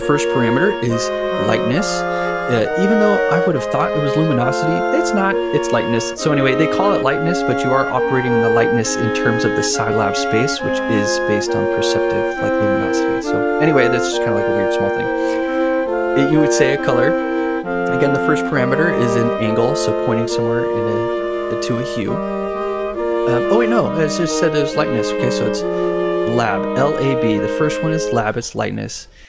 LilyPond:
<<
  \new Staff \with { instrumentName = "clarinet" } { \time 4/4 \tempo 4 = 68 cis''4 dis''4 f''4 fis''4 | dis''4 f''4 cis''4 dis''4 | f''4 g''4 gis''4 f''4 | gis''4 g''2 f''4 |
g''2 f''8 g''4. | f''4 dis''2 d''4~ | d''4 dis''4 d''4 dis''4 | c''4 d''4 dis''4 c''4 | }
  \new Staff \with { instrumentName = "horn" } { \time 4/4 ais'4 c''4 d''4 dis''8 cis''8 | c''2 ais'4 gis'4~ | gis'4 ais'4 gis'2 | c''4 cis''4 c''8 ais'8 a'4 |
d''4 c''4. d''8 c''8 ais'8 | a'4 ais'4 c''4 ais'4~ | ais'1 | gis'2 ais'4. gis'8 | }
  \new Staff \with { instrumentName = "viola" } { \time 4/4 f'4 fis'4 gis'4 ais'4 | gis'4 f'2 dis'4 | cis'2 dis'4 cis'4 | c'8 f'4. e'4 f'4~ |
f'4 e'4 f'4 e'4 | c'4 g'4 f'2~ | f'4 g'4 f'4 dis'4~ | dis'4 f'4 dis'2 | }
  \new Staff \with { instrumentName = "bassoon" } { \time 4/4 ais4 gis8 fis8 f4 dis4 | gis4 a4 ais4 c'4 | cis'4 ais4 c'4 cis'4 | gis4 ais4 c'4 d'8 c'8 |
ais4. c'8 a8 ais8 c'4 | f4 g4 a4 ais4 | gis4 g8 gis8 ais8 gis8 g8 dis8 | gis8 g8 f4 g8 dis8 gis4 | }
>>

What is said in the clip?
first parameter is lightness. Uh, even though I would have thought it was luminosity, it's not. It's lightness. So anyway, they call it lightness, but you are operating the lightness in terms of the CIELAB space, which is based on perceptive like luminosity. So anyway, that's just kind of like a weird small thing. It, you would say a color. Again, the first parameter is an angle, so pointing somewhere in a to a hue. Um, oh wait, no, it just said it was lightness. Okay, so it's lab, L A B. The first one is lab, it's lightness,